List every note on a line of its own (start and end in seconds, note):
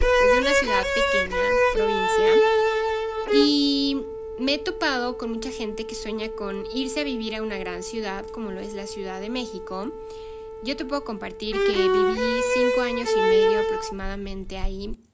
0.01 0.42 B4
0.42 0.64 C#5
0.66 0.83 B4
0.83 1.26 C#5
1.31 1.74 B4
1.74 3.26 A4
3.27 3.49 G#4
3.49 11.52 A4
11.52 11.74 G4
11.75 12.16 F#4
12.16 13.03 B4
13.04 13.91 A4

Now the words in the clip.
pues de una ciudad pequeña, provincia, y me he topado con mucha gente que sueña con irse a vivir a una gran ciudad, como lo es la Ciudad de México, yo te puedo compartir que viví cinco años y medio aproximadamente ahí